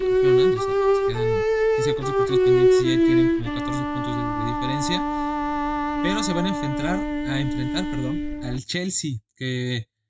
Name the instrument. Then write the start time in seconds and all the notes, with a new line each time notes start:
viola
0.00 F#4
0.56 G4
1.14 A4
2.02 G4
2.29 F#4
2.84 E4
3.45 D4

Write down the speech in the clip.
campeonas. O sea, les quedan 15 cuántos partidos pendientes y ya tienen como 14 puntos de, de diferencia. Pero se van a enfrentar, a enfrentar, perdón, al Chelsea, que